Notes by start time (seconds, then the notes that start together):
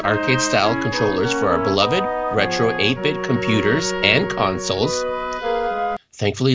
0.00 G#3 D#4 C5 D#5
0.59 C#4 E4 G#4 C#5
0.90 B3 D#4
1.18 A#3 C#4 F#4
1.46 E4
1.76 B3 D#4 D#5
2.36 F3 G#4 C#5
2.94 F#3 F#4 A#4
4.81 B3 B4 D#5
5.40 A#3 G#4 F5
5.70 G#3